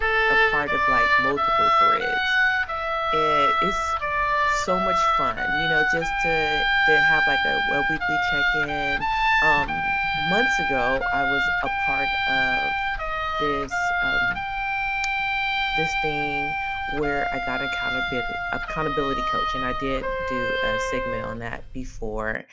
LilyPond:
\new Staff \with { instrumentName = "oboe" } { \time 4/4 \tempo 4 = 90 a'4 d''4 e''4 fis''4 | e''2 d''4 e''4 | fis''4 g''2. | f''4 g''8 a''4 g''4.~ |
g''8 f''4 g''2 dis''8~ | dis''8 f''4 g''2~ g''8~ | g''4. f''2~ f''8 | dis''2 c''2 | }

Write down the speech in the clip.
a part of, like, multiple threads, and it's so much fun, you know, just to to have, like, a a weekly check-in. Um, months ago, I was a part of this, um this thing where I got accountability accountability coach, and I did do a segment on that before.